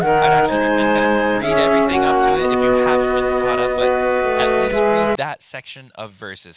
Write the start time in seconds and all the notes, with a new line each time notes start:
0.00 D#3 D#4 A#4 F#5
0.48 G#3 C5 G#5
1.41 C#4 G#4 E5
1.89 A#3 F#4 F#5
2.37 B3 D#5
3.75 F#4 B4
4.23 A3
4.70 G#3 G#4 E5